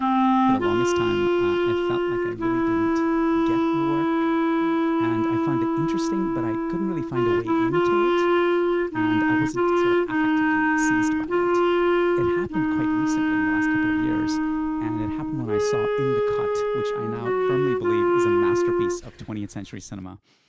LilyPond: \new Staff \with { instrumentName = "clarinet" } { \time 4/4 \tempo 4 = 101 c'4 f'2. | e'1~ | e'1 | f'8 e'8 f'2 dis'4 |
f'4 dis'2 f'4~ | f'4 dis'2.~ | dis'2 gis'2~ | gis'4 fis'4 f'2 | }